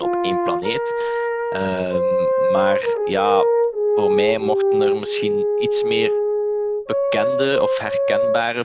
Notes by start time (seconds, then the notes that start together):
0.00 F4
0.62 A#4
1.89 C5
2.83 A#4
2.96 G#4
3.14 A#4
3.72 G#4
4.38 G4
5.01 G#4
6.86 C#5
7.50 C5
7.82 C#5